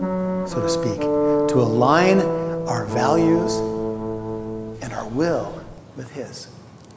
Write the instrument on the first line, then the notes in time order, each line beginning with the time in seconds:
bassoon
0.00 F#3
0.49 E3
0.95 D3
1.90 E3
2.85 A2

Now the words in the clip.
so to speak, to align our values and our will with His.